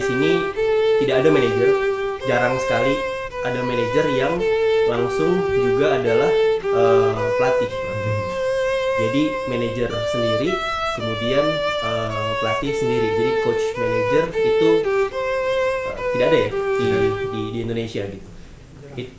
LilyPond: \new Staff \with { instrumentName = "violin" } { \time 4/4 \tempo 4 = 109 g'4 a'4 g'2 | c''2 b'2 | a'4 g'2 a'4 | g'4 b'4 c''2~ |
c''2 d''4 e''4 | d''2 cis''4 a'4~ | a'4 b'4 a'4 g'8 c''8~ | c''4 b'4 g'2 | }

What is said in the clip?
sini tidak ada manajer, jarang sekali ada manajer yang langsung juga adalah eh, pelatih. Jadi manajer sendiri, kemudian eh, pelatih sendiri. Jadi coach manager itu eh, tidak ada ya di, di di Indonesia gitu. It-